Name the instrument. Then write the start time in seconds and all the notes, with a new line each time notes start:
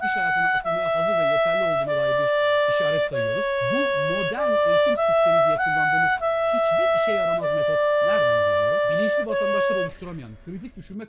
clarinet
0.00 F#5
0.63 E5
1.86 D5
3.12 C#5
4.36 D5
4.96 E5
5.57 F#5
6.19 E5
7.40 D5
9.28 C#5